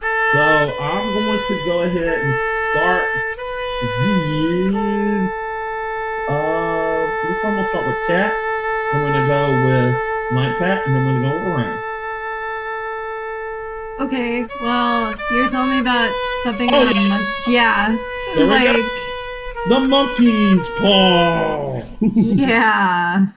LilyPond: \new Staff \with { instrumentName = "oboe" } { \time 4/4 \tempo 4 = 89 a'4 b'2 a'4~ | a'4 b'2 a'4~ | a'1~ | a'1~ |
a'1~ | a'4. cis''4 d''8 cis''8 b'8~ | b'8 cis''2 b'4.~ | b'4 ais'8 b'8 cis''8 ais'8 b'4 | }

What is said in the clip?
So I'm going to go ahead and start with uh this time we'll start with Cat. Then we're gonna go with Night Pat, and then we're gonna go with Ryan. Okay, well, you're telling me about something. Oh, yeah. mon- yeah. There we go. like, The monkey's paw. yeah.